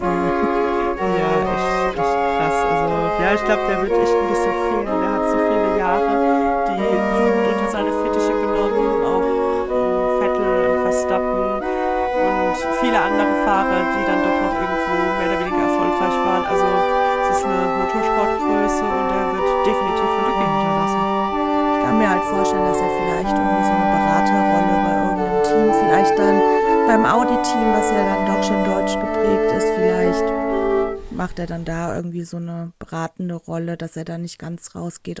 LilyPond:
<<
  \new Staff \with { instrumentName = "flute" } { \time 4/4 \tempo 4 = 62 cis''4. dis''8 f''4 dis''4 | cis''4 dis''4 f''4 dis''8 cis''8 | b'4 cis''4 dis''2 | fis''4 g''2. |
a''4 g''4 a''2 | ais''2 a''2 | g''2 fis''8 g''8 a''4 | fis''4 e''2. | }
  \new Staff \with { instrumentName = "viola" } { \time 4/4 gis'4 ais'8 c''8 cis''4 c''4 | ais'4 gis'2 ais'4 | gis'4. fis'2~ fis'8 | b'2 c''4 b'4 |
d''2 e''4 d''4~ | d''2.~ d''8 c''8 | b'2 a'2 | b'2 a'4. g'8 | }
  \new Staff \with { instrumentName = "saxophone" } { \time 4/4 f'4 fis'4 gis'4. fis'8 | f'4 dis'4 cis'4 ais4 | dis'4 cis'4 b2 | fis'8 dis'8 e'2. |
f'4 g'2 fis'4 | g'2. fis'4 | d'2~ d'8 e'8 fis'8 e'8 | d'2. cis'4 | }
  \new Staff \with { instrumentName = "bassoon" } { \time 4/4 cis'4 fis4 cis4 gis4 | ais4 c'4 cis'4 g4 | gis4 ais4 b2 | dis'8 b8 e'8 d'8 c'8 d'8 e'4 |
d'8 c'8 b4 c'8 a8 d'8 c'8 | b8 a8 g4 d'4 d4 | g2 d4 d'8 cis'8 | b8 a8 g4 a2 | }
>>